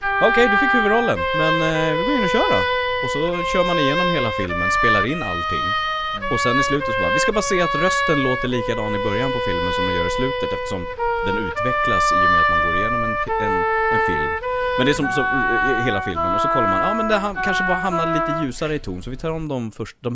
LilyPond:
\new Staff \with { instrumentName = "oboe" } { \time 4/4 \tempo 4 = 104 g'2 c''4 b'4~ | b'4.~ b'16 c''2 d''16~ | d''8. dis''2 cis''4 c''16~ | c''8. cis''2 b'4~ b'16~ |
b'2. ais'4 | d''2. a'4~ | a'4 b'4 fis'2 | e'2 fis'4 e'4 | }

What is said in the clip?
Okej, du fick huvudrollen, men eh, vi går in och kör då. Och så kör man igenom hela filmen, spelar in allting. Och sen i slutet så bara, vi ska bara se att rösten låter likadan i början på filmen som den gör i slutet eftersom den utvecklas i och med att man går igenom en, en, en film. Men det är som, som eh, hela filmen och så kollar man, ja men det ham- kanske bara hamnade lite ljusare i ton så vi tar om de, först, de